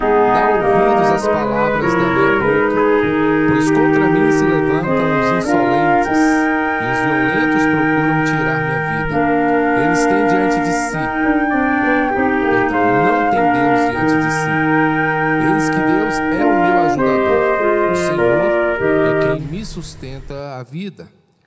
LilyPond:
<<
  \new Staff \with { instrumentName = "flute" } { \time 4/4 \tempo 4 = 99 gis'4 ais'4 b'4 cis''4 | b'4 ais'2. | dis''4 f''4 g''2~ | g''2. f''4~ |
f''2 g''2~ | g''4 f''2 g''4~ | g''2. f''4 | dis''2 d''4 dis''4 | }
  \new Staff \with { instrumentName = "trumpet" } { \time 4/4 dis'2~ dis'8 b'8 ais'4~ | ais'8 gis'4. g'2 | c''4 ais'2.~ | ais'1~ |
ais'2. d''4 | g'4 c''4 ais'2~ | ais'1 | c''2 ais'2 | }
  \new Staff \with { instrumentName = "clarinet" } { \time 4/4 b4 ais4 gis4 e'4 | dis'1 | gis'4 f'4 dis'2~ | dis'2. d'4~ |
d'2 dis'4 d'4 | dis'2 d'4 dis'4~ | dis'2. f'4 | g'4 f'2 g'4 | }
  \new Staff \with { instrumentName = "tuba" } { \time 4/4 gis4 g4 gis4 f8 g8 | gis4 dis2. | c'4 d'4 dis'2 | dis2. ais4~ |
ais2 dis'8 d'8 c'8 b8 | c'8 ais8 gis4 ais4 dis4~ | dis2 dis'4 d'4 | c'8 ais8 gis8 f8 ais4 dis4 | }
>>